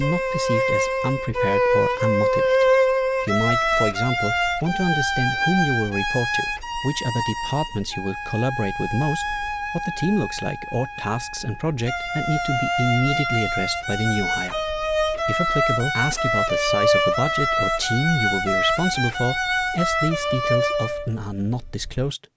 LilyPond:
\new Staff \with { instrumentName = "violin" } { \time 4/4 \tempo 4 = 91 c''2 b'4 c''4~ | c''4 e''4 f''4 g''4~ | g''4 gis''4 ais''2 | gis''1~ |
gis''2 f''2~ | f''4 fis''4 dis''4 e''4 | fis''8 e''8 d''4 e''4 fis''4 | e''8 fis''16 g''16 fis''4 e''8 d''4. | }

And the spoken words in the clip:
not perceived as unprepared or unmotivated. You might, for example, want to understand whom you will report to, which other departments you will collaborate with most, what the team looks like, or tasks and project that need to be immediately addressed by the new hire. If applicable, ask about the size of the budget or team you will be responsible for, as these details often are not disclosed